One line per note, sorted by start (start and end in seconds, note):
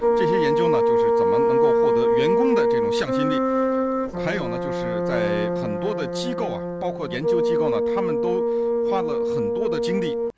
0.00 3.04 A#3
3.04 4.08 C4
4.12 7.20 F3
7.20 10.30 A#3